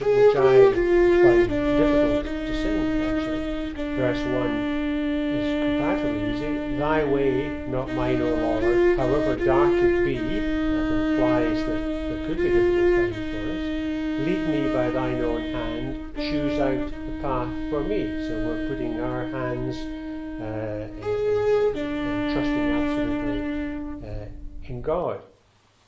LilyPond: \new Staff \with { instrumentName = "viola" } { \time 4/4 \tempo 4 = 80 gis'8 g'8 f'4 d'4 dis'4~ | dis'4 d'2.~ | d'2~ d'8 dis'4 f'8 | dis'8 f'4 dis'2~ dis'8~ |
dis'8 f'4 dis'2~ dis'8~ | dis'4. d'4 dis'4.~ | dis'1 | gis'4 d'2. | }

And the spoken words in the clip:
which I find difficult to sing actually. Verse 1 is comparatively easy. Thy way, not mine, O Lord, however dark it be, that implies that there could be difficult times for us. Lead me by thine own hand, choose out the path for me. So we're putting our hands uh, and trusting absolutely uh, in God.